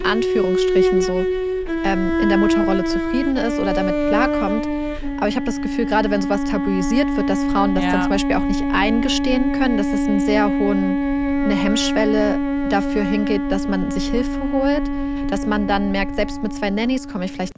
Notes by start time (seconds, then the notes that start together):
0.00 F#4
1.67 E4
3.33 D4
5.00 C#4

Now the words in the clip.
Anführungsstrichen so ähm, in der Mutterrolle zufrieden ist oder damit klarkommt. Aber ich habe das Gefühl, gerade wenn sowas tabuisiert wird, dass Frauen das ja. dann zum Beispiel auch nicht eingestehen können, dass es einen sehr hohen, eine Hemmschwelle dafür hingeht, dass man sich Hilfe holt, dass man dann merkt, selbst mit zwei Nannies komme ich vielleicht